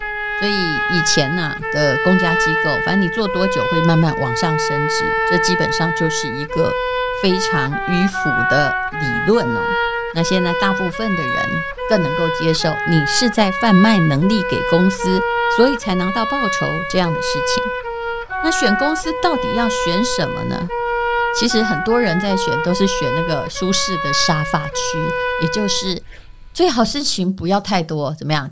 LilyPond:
\new Staff \with { instrumentName = "oboe" } { \time 4/4 \tempo 4 = 74 gis'2 a'2 | b'4 a'2. | b'4 a'8 g'8 fis'4 gis'8 ais'8~ | ais'8 b'4 cis''4 b'4 gis'8~ |
gis'8 cis''4 b'4 ais'4 cis''8~ | cis''4 b'4 ais'8 fis'4 b'8~ | b'4. ais'4 fis'8 gis'8 ais'8 | b'4 cis''4. b'4. | }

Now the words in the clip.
所以以前呢、啊、的公家机构，反正你做多久会慢慢往上升职，这基本上就是一个非常迂腐的理论哦。那现在大部分的人更能够接受你是在贩卖能力给公司，所以才拿到报酬这样的事情。那选公司到底要选什么呢？其实很多人在选都是选那个舒适的沙发区，也就是。最好事情不要太多，怎么样？